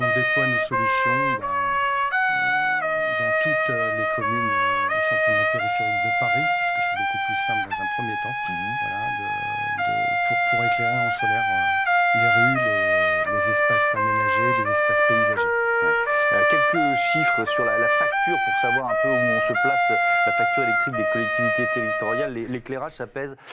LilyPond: \new Staff \with { instrumentName = "trumpet" } { \time 4/4 \tempo 4 = 86 dis''4 c''4 cis''4 fis''4 | dis''2 cis''4 dis''4 | f''2 g''4 gis''4~ | gis''2 f''2 |
g''4 f''4 dis''4 d''4 | c''4 d''4 ais'4 d''4 | f''4 d''4 g''4 dis''4 | f''2 dis''2 | }